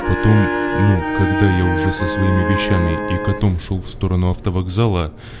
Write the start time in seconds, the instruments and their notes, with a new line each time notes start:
0.00 cello D4, clarinet F4 G#5, flute A#4
0.99 cello D#4, clarinet D#4 G5
1.48 cello D#3
1.96 cello G#3, flute C5, clarinet G#5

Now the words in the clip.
потом, ну, когда я уже со своими вещами и котом шел в сторону автовокзала,